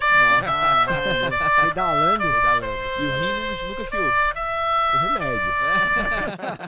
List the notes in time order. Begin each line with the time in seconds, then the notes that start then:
0.00 D5
0.45 E5
0.87 C5
1.30 D5
1.77 E5
2.19 D5
2.61 C5
3.90 D5
4.35 E5
5.20 D5